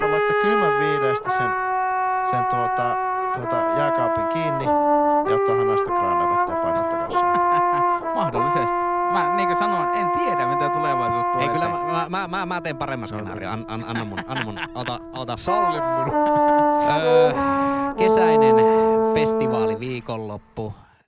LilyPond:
\new Staff \with { instrumentName = "trombone" } { \time 4/4 \tempo 4 = 97 gis'2 fis'2~ | fis'4. e'2 d'8~ | d'8 g'4 f'4 e'4 f'8~ | f'4 e'8 f'2~ f'8~ |
f'2.~ f'8 e'8~ | e'1~ | e'4 f'8 e'8 d'4. b8 | cis'4 a2. | }